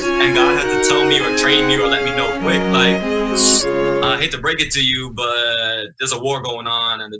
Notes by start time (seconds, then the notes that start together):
0.00 C#4 F4 C#5 G#5
0.33 B4
0.59 D#4 F#4 A#4 F#5
1.19 C4 D#4 G#4 G#5
1.47 F#5
1.79 C#4 F5
2.39 F#3 A#4 D#5
3.00 G#3 C4 G#4
3.31 F#4
3.59 C#3 G#3 F4 C#5